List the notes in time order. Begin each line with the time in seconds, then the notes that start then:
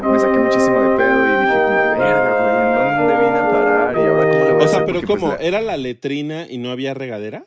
0.00 C4 G4 D#5
0.98 G5
1.45 A#3 D#4
1.95 C5 F5
2.01 G#3
2.95 A#3 D4 A#4
3.44 G#4
3.91 D#3 A#3 G4 D#5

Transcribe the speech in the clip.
Me saqué muchísimo de pedo y dije como de, verga, güey, ¿en dónde vine a parar? Y ahora, ¿cómo le voy a O sea, hacer? pero Porque, pues, ¿cómo? la- ¿Era la letrina y no había regadera?